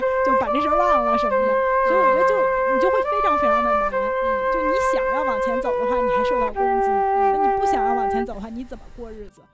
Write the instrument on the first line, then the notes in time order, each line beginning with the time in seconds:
flute
0.00 C5
0.45 D5
1.30 C5
3.04 D5
3.91 C5
5.63 B4
6.55 G4